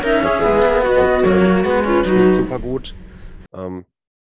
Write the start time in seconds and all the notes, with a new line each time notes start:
0.00 C#4 D#4 A#4 E5
0.22 C#4 G#4
0.42 G#3 B3
0.65 A#3
0.83 B3 F#4 D#5
1.24 F#3 A#3 C#5
1.63 G#3 B3 B4
1.84 C#4 F4
2.04 F#3 D#4 F#4